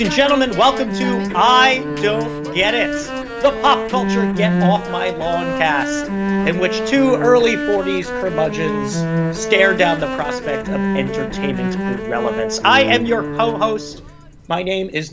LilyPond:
\new Staff \with { instrumentName = "cello" } { \time 4/4 \tempo 4 = 138 d'8 c'8 ais8 a8 g4 a4 | d2 d'4 c'8 ais8 | a4 g4 f4 ais4 | c'4 d'4 g4 a4 |
d4 d'4 cis'8 b8 a8 gis8~ | gis8 e4 a4 d'8 c'8 b8 | a8 g4 a8 g8 fis8 g8 a8~ | a4 a,4 d2 | }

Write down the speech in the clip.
and gentlemen, welcome to I Don't Get It, the pop culture Get Off My Lawn cast in which two early 40s curmudgeons stare down the prospect of entertainment irrelevance. I am your co host. My name is